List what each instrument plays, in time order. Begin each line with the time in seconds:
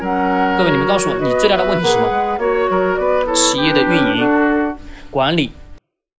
0.00 bassoon F#3, clarinet C#4, oboe A#4, flute F#5
0.61 clarinet F#4, flute C#5
1.19 bassoon B3, oboe B4, flute D#5
1.50 flute E5
1.81 bassoon A#3, clarinet G#4, flute F#5
2.10 bassoon G#3
2.38 bassoon A#3, clarinet F#4, flute C#5, oboe C#5
2.69 bassoon F#3, oboe A#4
2.94 bassoon B3, oboe B4, flute D5
3.25 clarinet E4, oboe A4, flute C#5
3.56 clarinet D4, oboe G4, flute B4
3.87 bassoon C#4
4.15 bassoon D4, oboe F#4, flute A4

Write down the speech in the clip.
各位，你们告诉我，你最大的问题是什么？企业的运营、管理、